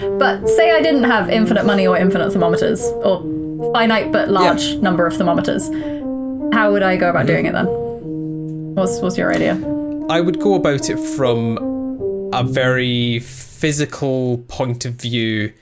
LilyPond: \new Staff \with { instrumentName = "tuba" } { \time 4/4 \tempo 4 = 150 g4 a4 ais4 f4 | ais8 a8 g4 a4 ais4 | dis4 ais4 dis'4 d'4 | dis'4 d'4 dis'8 d'8 c'4 |
d'4 dis'8 c'8 gis8 f8 ais4 | dis2 ais4 dis'4 | d'4 dis'4 d'4 dis'4 | ais4 c'4 g4 c4 | }